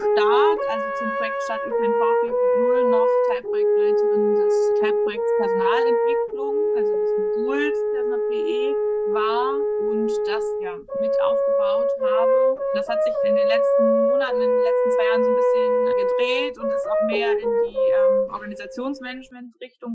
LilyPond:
\new Staff \with { instrumentName = "horn" } { \time 4/4 \tempo 4 = 105 gis'4 cis''2 ais'4 | b'2 gis'2~ | gis'4 ais'2 gis'4~ | gis'1~ |
gis'2. cis''4~ | cis''4 c''4 cis''8 dis''8 cis''4~ | cis''4 b'2.~ | b'4 cis''8 dis''8 gis'8 ais'8 c''4 | }